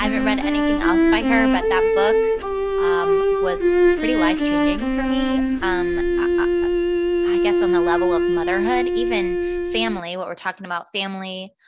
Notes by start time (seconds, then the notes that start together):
0.00 C4
0.41 D4
0.81 E4
1.20 C4
1.59 A4
2.41 G4
3.60 F4
3.97 D#4
4.38 D4
4.79 C4
5.61 F4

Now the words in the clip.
i haven't mm-hmm. read anything else by her but that book um, was pretty life changing for me. Um, I, I, I, guess on the level of motherhood, even family, what we're talking about, family,